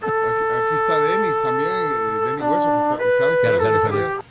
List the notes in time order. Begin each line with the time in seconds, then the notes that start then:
0.02 A4
2.40 D4
2.99 B4
3.59 A4
3.89 G4